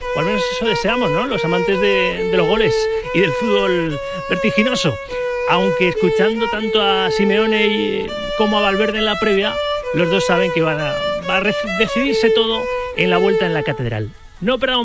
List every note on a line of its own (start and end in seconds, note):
0.00 0.63 B4
0.63 0.84 A#4
0.85 1.29 B4
1.30 1.71 A#4
1.71 2.14 B4
2.16 3.02 A4
3.02 3.88 B4
3.90 5.08 C#5
5.08 5.94 B4
5.95 6.35 A4
6.35 6.56 A#4
6.59 8.07 A4
8.07 8.94 D5
8.95 9.38 E5
9.40 9.83 D5
9.83 10.78 B4
10.78 11.21 D5
11.22 11.44 C#5
11.44 11.66 D5
11.66 11.87 E5
11.87 12.06 C#5
12.06 12.49 A4
12.50 12.94 B4
12.96 13.82 A4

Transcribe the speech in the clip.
O al menos eso deseamos, ¿no? Los amantes de, los goles y del fútbol vertiginoso. Aunque escuchando tanto a Simeone como a Valverde en la previa, los dos saben que va a decidirse todo en la vuelta en la catedral. No perdamos